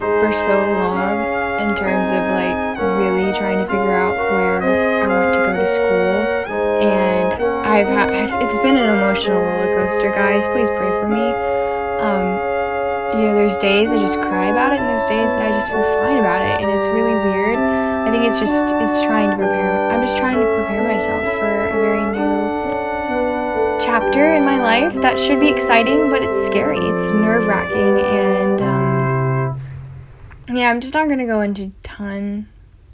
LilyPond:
<<
  \new Staff \with { instrumentName = "trumpet" } { \time 4/4 \tempo 4 = 65 c''4 f''4 gis''4 fis''4 | f''4 dis''8 f''8 fis''4 gis''4 | fis''4 f''4 dis''2 | f''2. fis''8 gis''8 |
a''2 ais''4 a''4~ | a''4 g''4 e''2 | fis''2 g''4 e''4~ | e''4 d''2 c''4 | }
  \new Staff \with { instrumentName = "horn" } { \time 4/4 gis'2. ais'4 | gis'8 ais'8 c''4 cis''4 c''4 | ais'4 gis'8 ais'8 c''2 | cis''2. a'8 b'8 |
cis''4 d''2 e''4 | d''4 b'4 a'2~ | a'4 b'2 g'4 | a'2 g'2 | }
  \new Staff \with { instrumentName = "trombone" } { \time 4/4 dis'4 cis'4 dis'4 cis'8 dis'8 | f'8 fis'8 gis'4 ais'4 dis'4 | cis'8 dis'8 f'8 g'8 gis'2~ | gis'2. fis'4 |
e'4 fis'4 g'2 | fis'4 d'4 cis'8 d'8 e'8 cis'8 | d'2. c'4~ | c'2 b4 e'4 | }
  \new Staff \with { instrumentName = "tuba" } { \time 4/4 gis4 cis'4 c'4 ais4 | cis'4 c'4 ais4 gis4 | ais8 c'8 cis'4 gis2 | cis'2. d'4 |
cis'8 b8 a4 g4 c'4 | d'4 g4 a8 b8 cis'8 a8 | d'8 cis'8 b8 a8 g4 c'8 b8 | a8 g8 f4 g4 c4 | }
>>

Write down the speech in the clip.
for so long in terms of like really trying to figure out where I want to go to school. And I've had it's been an emotional roller coaster guys. Please pray for me. Um you know there's days I just cry about it and there's days that I just feel fine about it. And it's really weird I think it's just it's trying to prepare I'm just trying to prepare myself for a very new chapter in my life that should be exciting, but it's scary. It's nerve-wracking and um yeah, I'm just not going to go into ton